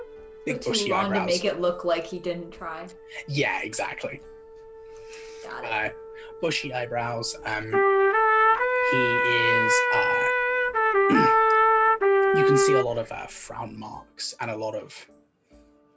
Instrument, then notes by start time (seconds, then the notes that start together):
trumpet
0.00 A4
7.72 G4
8.13 A4
8.58 B4
10.74 A4
10.94 G4
11.13 A4
12.01 G4